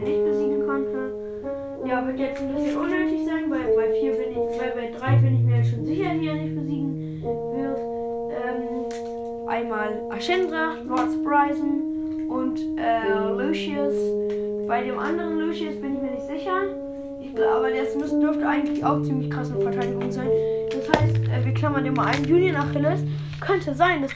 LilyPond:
\new Staff \with { instrumentName = "tuba" } { \time 4/4 \tempo 4 = 83 gis2 cis'8 c'8 cis'8 d'8 | dis'4 a4 ais4 ais,4 | dis2 ais2~ | ais2. dis'4~ |
dis'2 g4 gis4~ | gis2 cis'2 | a4 d'4 d4 g4 | a4 a,4 d2 | }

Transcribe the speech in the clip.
nicht besiegen konnte. Ja, wird jetzt ein bisschen unnötig sein, weil bei vier bin ich, weil bei drei bin ich mir jetzt schon sicher, die er nicht besiegen wird. Ähm, einmal Ashendra, Lord Bryson und äh, Lucius. Bei dem anderen Lucius bin ich mir nicht sicher. Ich glaube, aber das müsste, dürfte eigentlich auch ziemlich krass in Verteidigung sein. Das heißt, äh, wir klammern den mal ein. Julian Achilles könnte sein, dass